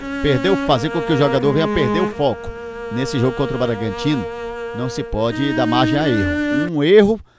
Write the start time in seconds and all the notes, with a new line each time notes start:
0.00 C#4
0.72 A#3
1.41 G#3
2.11 A#3
5.29 D#4
6.01 D4